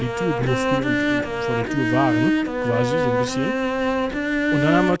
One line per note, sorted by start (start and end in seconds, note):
0.00 0.41 A#3
0.46 0.83 C4
0.83 1.23 D4
1.23 1.64 A#3
1.67 2.45 D#4
2.45 3.28 B3
3.28 4.10 C4
4.12 4.95 D4